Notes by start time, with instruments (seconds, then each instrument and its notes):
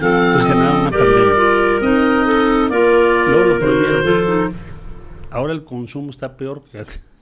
0.00 tuba F3, clarinet C4 A4, oboe F5
0.43 oboe D#5
0.90 tuba G3, clarinet G4 A#4, oboe D5
1.36 clarinet F4
1.80 tuba C4, clarinet D#4, oboe D#5
2.26 clarinet A4
2.69 tuba A#3, clarinet F4 A#4, oboe D5
3.58 tuba D#3, clarinet F#4, oboe C5
4.03 tuba F3, clarinet F4 A4
4.26 clarinet D#4